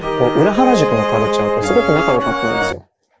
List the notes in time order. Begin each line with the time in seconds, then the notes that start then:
0.00 D#3 G4 A#4 D#5
0.53 G#3 G#4 C5
1.62 C#4 C#5 F5
2.18 A#3 C#4 F#5
2.46 D#4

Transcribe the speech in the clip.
こう、裏原宿のカルチャーとすごく仲良かったんですよ。